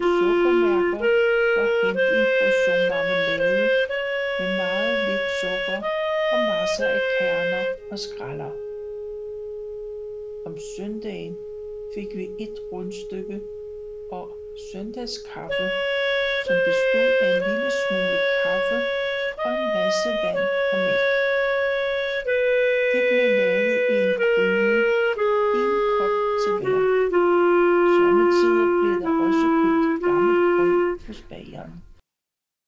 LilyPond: \new Staff \with { instrumentName = "clarinet" } { \time 4/4 \tempo 4 = 62 f'4 ais'4 c''4 cis''8 c''8 | cis''2 dis''4 c''4 | gis'1~ | gis'1 |
cis''4 c''4 cis''2 | dis''4 cis''2 b'4~ | b'4 ais'4 gis'4. fis'8 | f'2 e'4 f'4 | }